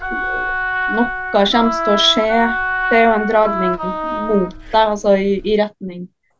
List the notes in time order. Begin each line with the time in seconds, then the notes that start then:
0.00 F#4
1.50 E4
2.28 F#4
3.42 E4
3.77 D#4